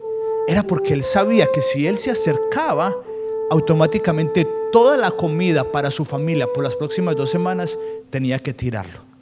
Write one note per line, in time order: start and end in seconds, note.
0.00 0.60 A4
0.62 0.99 G4
0.99 1.80 C5
1.82 2.01 A#4
2.01 2.62 A4
2.64 3.04 B4
3.05 6.07 A4
6.08 6.85 B4
6.85 8.06 A4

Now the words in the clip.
era porque él sabía que si él se acercaba, automáticamente toda la comida para su familia por las próximas dos semanas tenía que tirarlo,